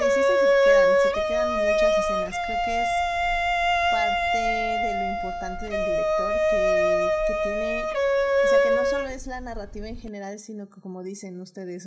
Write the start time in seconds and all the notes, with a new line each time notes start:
0.00 C#5
1.13 D#5
2.31 F5
5.70 D#5
7.94 C#5